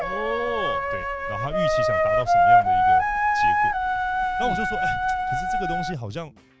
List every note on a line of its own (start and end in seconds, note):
0.00 1.48 C#5
1.49 2.24 D#5
2.25 2.62 F5
2.63 2.99 F#5
2.99 3.72 G#5
3.72 5.94 F#5